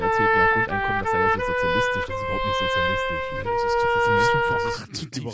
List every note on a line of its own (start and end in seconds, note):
0.00 0.68 A4
0.68 1.02 G4
1.04 1.38 A4
1.38 2.06 B4
2.09 3.45 C5
3.45 4.77 A#4